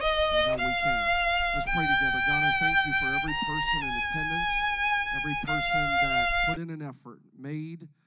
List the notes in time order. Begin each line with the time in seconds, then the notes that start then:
0.00 D#5
0.58 F5
1.66 G5
3.27 A#5
3.81 G#5
5.47 F5